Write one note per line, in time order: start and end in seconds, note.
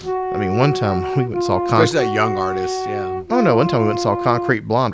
0.00 1.28 F#4
1.28 1.92 F4
1.92 3.22 F#4
3.24 4.53 F4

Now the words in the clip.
I mean, one time we went and saw Concrete. Especially that young artist. Yeah. Oh no, one time we went and saw Concrete Blonde.